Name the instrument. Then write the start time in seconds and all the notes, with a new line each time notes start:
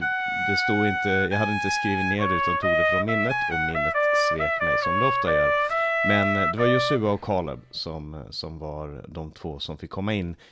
trumpet
0.00 F#5
1.30 G#5
2.18 C#5
2.61 D#5
3.07 E5
3.29 G#5
3.51 F#5
3.73 E5
3.93 D5
4.38 E5
4.60 D5
4.82 C#5
5.26 D5
5.69 E5
6.57 D5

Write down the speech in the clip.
det stod inte, jag hade inte skrivit ner det utan tog det från minnet och minnet svek mig som det ofta gör. Men det var Josua och Kaleb som, som var de två som fick komma in